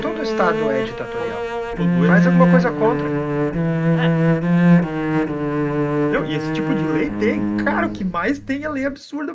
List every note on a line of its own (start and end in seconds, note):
0.00 0.88 A3
0.88 1.76 A#3
1.77 2.65 F3
2.65 3.53 D3
3.53 4.42 E3
4.42 4.83 F3
4.83 5.27 D#3
5.27 6.16 D3
6.19 7.07 D#3
7.07 7.96 G#2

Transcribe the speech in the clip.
Todo estado é ditatorial. Todo, todo Faz alguma coisa contra. É. Não, e esse tipo de lei tem. Cara, o que mais tem é lei absurda